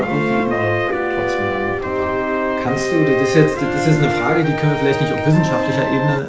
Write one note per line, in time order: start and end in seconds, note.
0.00 0.88 A3
0.00 0.93 C5
0.00 0.46 F5
0.06 1.79 F4
0.49 0.92 D#5
0.92 1.78 B3
0.92 2.68 G4
0.92 1.80 D5
1.78 3.55 C4
1.78 2.67 D#4
1.78 2.67 C5
2.67 3.54 G4
2.67 4.00 C5
2.67 3.55 D#5
3.54 4.46 D4
3.54 4.42 F4
3.54 4.43 F5
4.01 5.33 A#4
4.42 6.18 D#4
4.42 5.32 G5
4.48 5.33 D#4
5.32 6.19 C4
5.32 6.19 C5
5.32 6.19 A5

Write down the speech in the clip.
irgendwie immer trotzdem ja mit dabei. Kannst du, das ist jetzt, das ist eine Frage, die können wir vielleicht nicht auf wissenschaftlicher Ebene